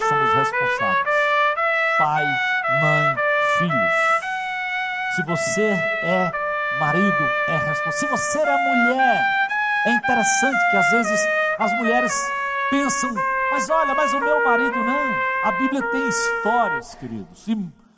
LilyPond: \new Staff \with { instrumentName = "trumpet" } { \time 4/4 \tempo 4 = 114 a'4 b'8 cis''8 d''4 e''4 | fis''4 e''4 d''4 e''4 | fis''2 e''2 | d''1 |
f''4 g''4 gis''4 g''4 | f''4 dis''4 f''8 dis''8 cis''4~ | cis''4 c''4 cis''4 ais'4 | c''2 ais'2 | }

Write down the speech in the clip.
somos responsáveis. Pai, mãe, filhos. Se você é marido, é responsável. Se você é mulher, é interessante que às vezes as mulheres pensam, mas olha, mas o meu marido não. A Bíblia tem histórias, queridos, e